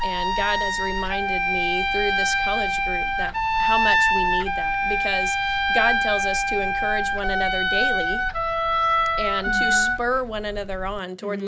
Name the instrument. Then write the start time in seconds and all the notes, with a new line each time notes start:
oboe
0.00 A#5
1.10 G5
3.34 A5
4.45 G5
7.22 F#5
8.33 E5
9.42 F#5